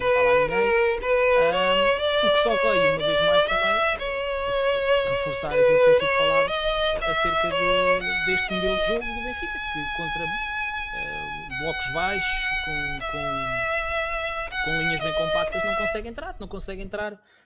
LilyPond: \new Staff \with { instrumentName = "violin" } { \time 4/4 \tempo 4 = 120 b'4 ais'4 b'4 cis''4 | d''4 cis''4 d''4 e''4 | cis''2. b'4 | cis''4 dis''4 e''4 cis''4 |
fis''4 dis''4 gis''2~ | gis''2. fis''4~ | fis''2 e''2~ | e''4 fis''4 dis''4 e''4 | }